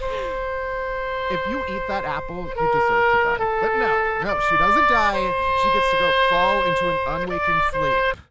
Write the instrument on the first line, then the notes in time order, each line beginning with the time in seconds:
oboe
0.00 C5
2.56 A#4
3.38 A4
4.28 D5
5.13 C5
7.29 D5
7.72 C5